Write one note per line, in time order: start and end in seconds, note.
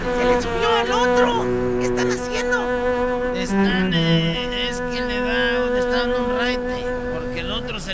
0.03 0.43 B3
0.43 0.86 A#3
0.86 1.30 B3
1.31 2.17 B2
2.17 3.47 B3
3.47 3.69 G3
3.71 3.91 F#3
3.91 4.34 E3
4.34 7.71 B3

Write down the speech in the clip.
Se le subió al otro. ¿Qué están haciendo? Están, eh, es que le da, le está dando un raite, porque el otro se